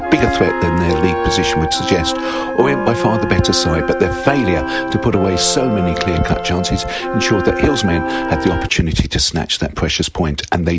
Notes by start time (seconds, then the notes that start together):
0.00 C#4 F4 G#4 F5
0.43 C4 A#5
0.86 A#3 C#5 G5
1.70 C4 E4 C5
2.14 G#5
2.55 G3 F4
2.95 F3
3.39 C4 G5
4.23 C3 E4
5.07 F3 A4 F5
6.98 C4 F4 G5
7.82 C3 E4
8.24 A#4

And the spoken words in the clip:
bigger threat than their league position would suggest. Orient by far the better side, but their failure to put away so many clear-cut chances ensured that Hill's men had the opportunity to snatch that precious point, and they